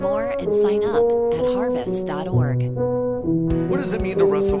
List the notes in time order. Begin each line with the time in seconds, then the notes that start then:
0.00 C#4
0.44 G#3
0.92 A#3
1.38 B3
1.85 F#3
2.31 B2
2.76 B3
3.24 E3
3.67 F#3
4.15 G3